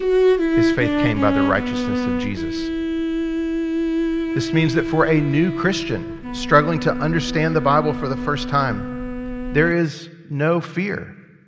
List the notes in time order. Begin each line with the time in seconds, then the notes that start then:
0.00 F#4
0.38 E4
0.79 D4
1.15 C#4
1.55 B3
2.36 E4
6.22 B3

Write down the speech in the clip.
His faith came by the righteousness of Jesus. This means that for a new Christian struggling to understand the Bible for the first time, there is no fear